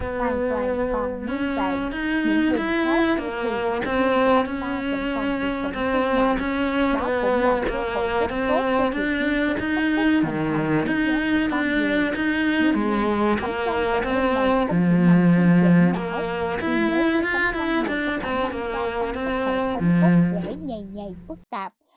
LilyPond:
\new Staff \with { instrumentName = "cello" } { \time 4/4 \tempo 4 = 94 b2 cis'4 dis'4 | e'4 ais4 c'4 cis'4~ | cis'4 c'4 cis'4 b4 | ais4 c'4 d'4 dis'4 |
dis4 dis'4 d'4 dis'4 | gis4 ais4 c'4 f4~ | f4 ais4 e'4 f'8 e'8 | d'8 c'8 ais4 c'4 f4 | }